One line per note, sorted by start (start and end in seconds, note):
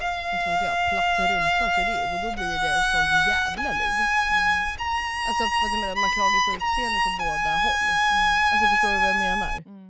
0.00 2.36 F5
2.36 3.56 F#5
3.57 4.77 G#5
4.78 5.95 A#5
5.95 6.55 B5
6.59 7.18 A#5
7.18 9.58 G#5